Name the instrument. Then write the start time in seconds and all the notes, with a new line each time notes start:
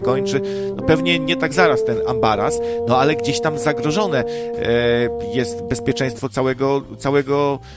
tuba
0.00 G3
0.79 C4
1.54 A3
2.33 A#3